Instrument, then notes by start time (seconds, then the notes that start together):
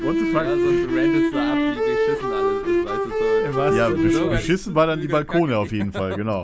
viola
0.00 E4
0.44 F4
0.89 E4
1.32 D4
1.75 A4
2.20 G4
2.65 F4
2.87 G4
3.10 A4
3.52 G4
3.86 F4
3.95 E4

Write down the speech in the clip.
What the So. fuck? Ja, so und du rantest so ab, wie beschissen alles ist, weißt du, so. Ja, Sinne besch die beschissen war dann die Balkone auf jeden Fall, genau.